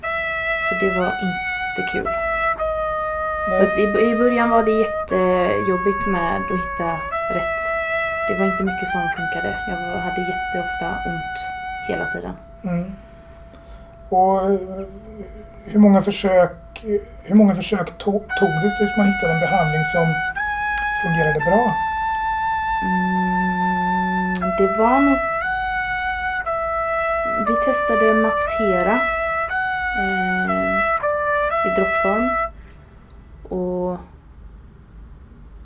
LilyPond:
\new Staff \with { instrumentName = "trumpet" } { \time 4/4 \tempo 4 = 59 e''4 fis''4 e''8 dis''4.~ | dis''4 cis''2 e''4~ | e''8 fis''16 g''16 fis''2. | e''1~ |
e''2 fis''2 | gis''4 a''2. | e''4 fis''4 e''4 d''4 | e''4 fis''4 e''8 d''8 e''4 | }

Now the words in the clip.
så det var inte kul. Så Nej. att i, i början var det jättejobbigt med att hitta rätt. Det var inte mycket som funkade. Jag var, hade jätteofta ont hela tiden. Mm. Och eh, hur många försök, hur många försök tog, tog det tills man hittade en behandling som fungerade bra? Mm, det var nog... Vi testade Maptera eh, i droppform. Och